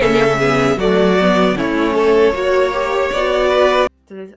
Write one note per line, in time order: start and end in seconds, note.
0.00 0.76 C#3
0.00 0.38 C#4
0.00 0.38 A4
0.00 0.78 E5
0.38 0.79 B3
0.38 0.77 G#4
0.76 1.54 F#3
0.76 1.18 A3
0.76 1.55 F#4
0.76 1.57 D5
1.20 1.56 B3
1.56 2.31 A3
1.56 2.33 C#4
1.56 1.94 E4
1.56 3.12 C#5
1.94 2.33 A4
2.31 3.09 A#3
2.31 2.72 F#4
2.31 3.47 C#5
2.73 3.12 G4
3.12 3.87 B3
3.12 3.87 F#4
3.12 3.87 D5
3.47 3.86 B4